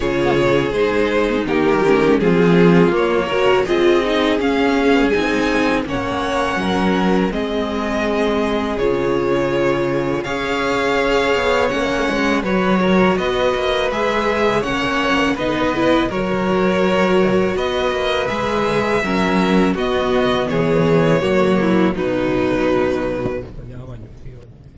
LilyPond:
<<
  \new Staff \with { instrumentName = "violin" } { \time 4/4 \tempo 4 = 82 cis''4 c''4 ais'4 gis'4 | cis''4 dis''4 f''4 gis''4 | fis''2 dis''2 | cis''2 f''2 |
fis''4 cis''4 dis''4 e''4 | fis''4 dis''4 cis''2 | dis''4 e''2 dis''4 | cis''2 b'2 | }
  \new Staff \with { instrumentName = "violin" } { \time 4/4 gis'2 g'4 f'4~ | f'8 ais'8 gis'2. | cis''4 ais'4 gis'2~ | gis'2 cis''2~ |
cis''4 b'8 ais'8 b'2 | cis''4 b'4 ais'2 | b'2 ais'4 fis'4 | gis'4 fis'8 e'8 dis'2 | }
  \new Staff \with { instrumentName = "viola" } { \time 4/4 f'4 dis'4. cis'8 c'4 | ais8 fis'8 f'8 dis'8 cis'4 dis'4 | cis'2 c'2 | f'2 gis'2 |
cis'4 fis'2 gis'4 | cis'4 dis'8 e'8 fis'2~ | fis'4 gis'4 cis'4 b4~ | b4 ais4 fis2 | }
  \new Staff \with { instrumentName = "cello" } { \time 4/4 cis4 gis4 dis4 f4 | ais4 c'4 cis'4 c'4 | ais4 fis4 gis2 | cis2 cis'4. b8 |
ais8 gis8 fis4 b8 ais8 gis4 | ais4 b4 fis2 | b8 ais8 gis4 fis4 b4 | e4 fis4 b,2 | }
>>